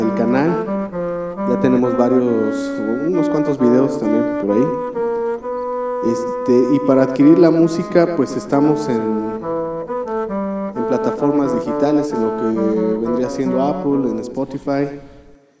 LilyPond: \new Staff \with { instrumentName = "bassoon" } { \time 4/4 \tempo 4 = 134 g4 a8 g8 f4 g4 | c'4 cis'2 d'4 | d4 d'4 b4 ais4 | b1 |
e4 gis2 a4~ | a4 e4 b8 a8 g4 | a4 d8 e8 d4 a4 | g8 fis8 e8 cis8 fis4 b,4 | }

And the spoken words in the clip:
el canal Ya tenemos varios, unos cuantos videos también por ahí. Este, y para adquirir la música, pues estamos en, en plataformas digitales, en lo que vendría siendo Apple, en Spotify,